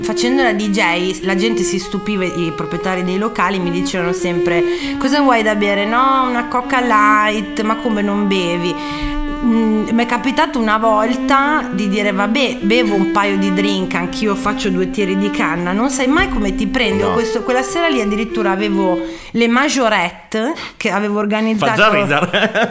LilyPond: \new Staff \with { instrumentName = "viola" } { \time 4/4 \tempo 4 = 100 f'4 dis'4 f'4 gis'4~ | gis'2 cis'8 fis'8 f'4 | cis'4 d'2 cis'4 | d'1~ |
d'2 c'4 b4~ | b4 e'4 d'4 c'4~ | c'4 d'4 c'2 | a'4 g'4. f'8 e'4 | }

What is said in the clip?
facendo la DJ la gente si stupiva, i proprietari dei locali mi dicevano sempre cosa vuoi da bere? No, una coca light, ma come non bevi? Mm, mi è capitato una volta di dire vabbè bevo un paio di drink anch'io faccio due tiri di canna non sai mai come ti prendi No. Questo- quella sera lì addirittura avevo le majorette che avevo fa organizzato già ridere.